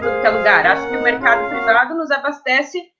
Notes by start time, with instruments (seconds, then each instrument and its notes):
0.00 tuba A#3, trombone G#4, horn C5, trumpet F5
0.32 tuba G#3
0.60 tuba A#3, trombone C#4, horn A#4, trumpet F#5
0.89 tuba C4, trombone D#4
1.19 tuba C#4, trombone F4, horn G#4, trumpet F5
1.52 trombone F#4, horn A#4